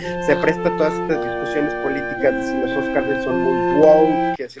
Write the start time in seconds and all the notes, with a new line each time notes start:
0.00 F3 F4 C5 A5
0.55 A4
1.09 A#3 D5 G5
2.17 C4 E4 C5
3.28 F3 F4 A5
3.82 E4 G5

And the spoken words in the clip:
Se presta todas estas discusiones políticas de si los Oscars son muy wow, que si